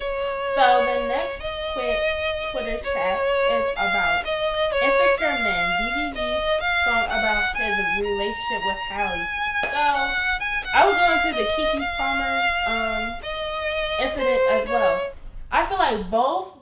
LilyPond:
\new Staff \with { instrumentName = "violin" } { \time 4/4 \tempo 4 = 127 cis''2. dis''4~ | dis''2 cis''2 | f''4 dis''4 cis''4 f''4~ | f''4 dis''4 f''4 fis''4 |
gis''4 ais''2 gis''4~ | gis''4 fis''4 gis''8 fis''8 f''4 | dis''4 f''2. | dis''2 c''4 cis''4 | }